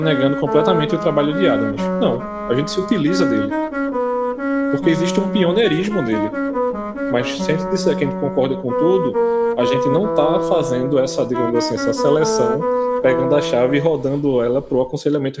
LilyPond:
\new Staff \with { instrumentName = "bassoon" } { \time 4/4 \tempo 4 = 138 cis'4 a4 gis4 cis'4 | fis4 gis2 cis'4 | dis'8 cis'8 b4 cis'4 fis4~ | fis4 fis'8 f'8 dis'8 cis'8 b8 gis8 |
cis'8 cis8 fis2. | b4 ais4 b4 e4~ | e2 e'8 dis'8 cis'8 b8 | a4 b4 e2 | }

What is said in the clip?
negando completamente o trabalho de Adams. Não, a gente se utiliza dele. Porque existe um pioneirismo dele. Mas sem te dizer que a gente concorda com tudo, a gente não está fazendo essa, digamos assim, essa seleção, pegando a chave e rodando ela para o aconselhamento